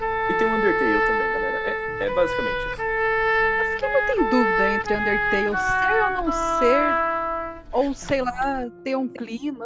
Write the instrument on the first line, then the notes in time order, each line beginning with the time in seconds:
oboe
0.00 A4
2.07 B4
2.77 A4
3.81 G#4
4.16 A4
4.85 G#4
5.51 F#4
6.25 E4